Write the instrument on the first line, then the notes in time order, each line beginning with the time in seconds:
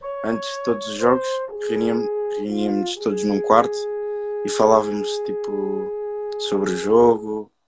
horn
0.01 C#5
0.99 C5
1.49 G#4
2.48 F4
2.96 G#4